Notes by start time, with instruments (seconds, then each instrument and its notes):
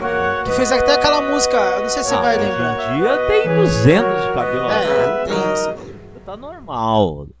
0.00 double bass A#3, trombone F#4, clarinet C#5 F#5
0.45 double bass B3, clarinet B4 D#5
2.03 double bass A#3, clarinet C#5
2.51 clarinet F#5
2.76 clarinet E5
2.98 double bass B3, clarinet B4 D#5
3.44 double bass E3, trombone G#4, clarinet C#5
3.92 double bass F#3, trombone F#4, clarinet A#4
4.35 double bass B3, clarinet B4 D#5
4.83 double bass G#3, trombone B3, clarinet E5
5.27 double bass F#3, trombone D#4, clarinet A#4 D#5